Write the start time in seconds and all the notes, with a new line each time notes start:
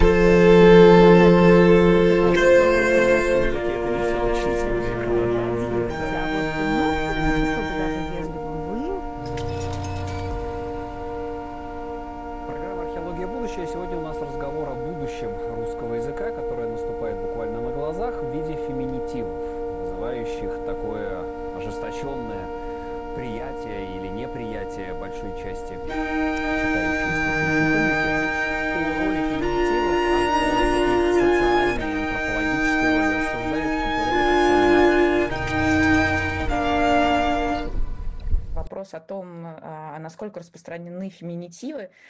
0.00 F3 F4 A4 C5
2.35 A3 C5
3.52 A#3 A#4 D5
4.71 A#2
5.88 D#3 D#4 G5
8.22 A#3 D4 F5
25.88 D#4 G5
27.07 D#3
28.23 D#4
29.39 D4 F4 A#5
30.28 D#4
30.58 F4
31.18 G#5
31.76 D#4 G5
33.54 G#5
34.11 D4 F4
35.29 D#4 G5
36.48 A#3 D4 F5